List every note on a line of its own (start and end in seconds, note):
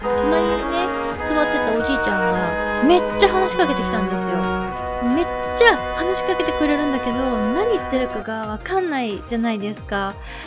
0.00 0.59 G#3
0.00 0.59 B3
0.00 1.18 D#4
0.00 1.76 G#4
0.59 1.16 A#3
0.59 1.18 C#4
1.16 1.75 B3
1.16 3.53 D#4
1.16 1.77 G#4
1.76 2.35 A#3
1.76 2.34 F#4
1.76 2.34 A#4
2.34 3.50 G#3
2.34 2.92 G#4
2.34 3.52 B4
2.93 4.10 B4
3.50 4.68 F#3
3.50 8.22 F#4
3.56 4.71 C#5
4.11 4.70 A#4
4.70 8.22 B3
4.70 8.22 B4
4.70 8.22 D#5